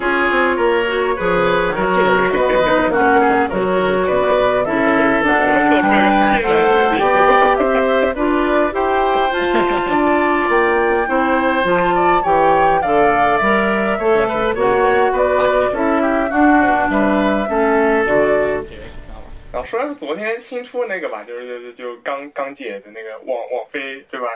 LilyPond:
<<
  \new Staff \with { instrumentName = "flute" } { \time 4/4 \tempo 4 = 103 cis''1 | dis''4 fis''4 cis''4 d''4 | e''4 fis''4 g''4 fis''4 | g''4 e''4 d''4 g''4 |
a''2 g''2 | a''4 g''4 f''4 e''4~ | e''4 fis''4 d''4 e''4 | fis''4 e''2 d''4 | }
  \new Staff \with { instrumentName = "oboe" } { \time 4/4 gis'4 ais'4 b'4 ais'4 | b'4 fis'8 gis'8 ais'4 b'4 | a'2 b'4 c''4 | d''4 c''4 b'4 c''4~ |
c''4 d''2 c''4~ | c''8 d''8 cis''4 d''2 | cis''8 b'8 cis''4 b'4 a'8 g'8 | fis'4 b'4 a'2 | }
  \new Staff \with { instrumentName = "clarinet" } { \time 4/4 f'4. fis'8 gis'4 fis'4~ | fis'8 dis'8 cis'4 fis'2 | e'4 d'2 a'4 | g'2 f'4 g'4 |
f'2. e'4 | f'4 g'4 a'4 ais'4 | a'4 fis'2 e'4 | d'2 cis'4 fis'4 | }
  \new Staff \with { instrumentName = "bassoon" } { \time 4/4 cis'8 c'8 ais4 f4 fis4 | b4 ais4 fis4 b4 | cis'4 d'4 g4 a4 | b4 c'4 d'4 e'4 |
f'4 d'4 ais4 c'4 | f4 e4 d4 g4 | a4 ais4 b4 cis'4 | d'4 g4 a4 d4 | }
>>